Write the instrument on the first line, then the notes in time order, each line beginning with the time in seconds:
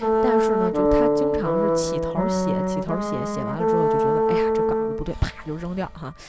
bassoon
0.00 A3
0.72 D3
1.41 E3
2.15 F#3
2.86 G#3
3.57 A3